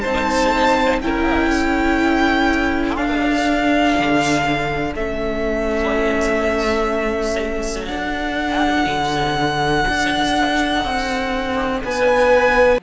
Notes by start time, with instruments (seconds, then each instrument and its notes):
0.00 cello C4, viola D#4, violin C5 A5
1.01 cello C#4, viola E4, violin A#4 G5
1.51 violin A4
2.96 cello D4, viola D4, violin F5
3.98 cello D3
4.94 cello A3, viola C#4, violin E5
7.85 cello D4, viola D4, violin F#5
8.86 cello D3
9.88 cello D4
10.84 cello C4
11.84 cello B3, violin B4 G#5